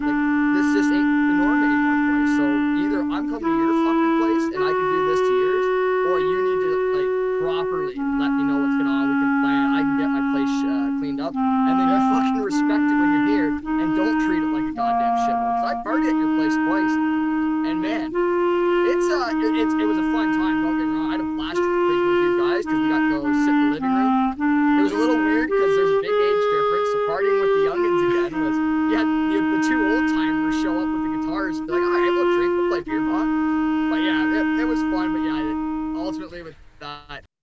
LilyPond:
\new Staff \with { instrumentName = "clarinet" } { \time 4/4 \tempo 4 = 53 d'2. e'4 | fis'2. cis'4~ | cis'2 c'4 d'4 | dis'4 ais4 dis'2 |
f'4 dis'2 f'4 | dis'8 d'8 c'8 d'8 dis'8 g'8 gis'4 | g'8 f'8 dis'2. | f'4 dis'2. | }